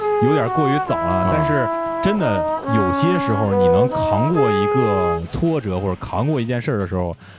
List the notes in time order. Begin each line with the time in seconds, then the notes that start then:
0.00 G#4
0.44 F#4
0.87 E4
2.18 D#4
2.62 C#4
3.47 B3
3.90 D#4
4.35 G#4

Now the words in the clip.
有点过于早了，但是真的有些时候，你能扛过一个挫折或者扛过一件事的时候，